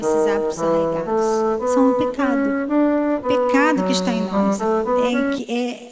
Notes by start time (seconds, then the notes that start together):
0.00 D#3
0.56 E3
1.05 A3
1.58 B3
2.16 C#4
2.67 D4
3.22 B3
3.75 F#3
4.31 G3
4.58 A3
4.84 B3
5.11 C#4